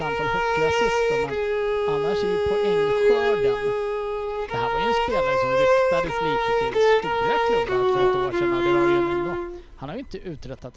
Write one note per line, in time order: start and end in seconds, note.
0.00 1.28 A#4
1.29 4.48 G#4
4.48 5.10 A#4
5.10 6.06 C5
6.08 6.71 A#4
6.73 7.03 A4
7.03 7.67 A#4
7.68 8.31 F#4
8.31 9.58 F4